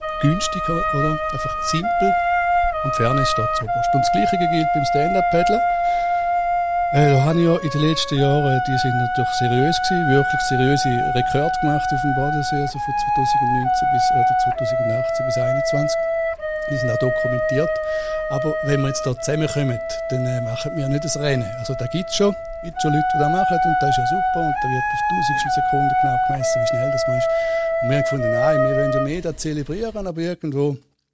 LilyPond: \new Staff \with { instrumentName = "flute" } { \time 4/4 \tempo 4 = 66 dis''2 f''4 dis''4 | f''1 | cis''4 fis''2.~ | fis''2 gis''4 fis''4 |
e''2 dis''2~ | dis''4 e''2.~ | e''4 fis''2 gis''4 | fis''4 e''2 dis''4 | }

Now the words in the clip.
günstig, oder? Einfach simpel. Und Fairness steht zuoberst. Und das Gleiche gilt beim Stand-Up-Paddeln. Äh, da habe ich ja in den letzten Jahren, die sind natürlich seriös gewesen, wirklich seriöse Rekord gemacht auf dem Bodensee, also von 2019 bis, oder 2018 bis 2021. Die sind auch dokumentiert. Aber wenn wir jetzt da zusammenkommen, dann äh, machen wir nicht das Rennen. Also da gibt's schon, gibt schon Leute, die das machen und das ist ja super und da wird auf Tausendstel Sekunden genau gemessen, wie schnell das man ist. Und wir haben gefunden, nein, wir wollen ja mehr da zelebrieren, aber irgendwo